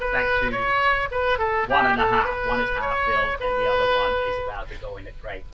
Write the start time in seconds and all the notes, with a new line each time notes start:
0.00 B4
0.51 C#5
1.11 B4
1.38 A4
1.70 G4
1.97 A4
2.24 B4
2.81 C#5
3.40 B4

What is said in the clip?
back to one and a half. One is half built, and the other one is about to go in a crate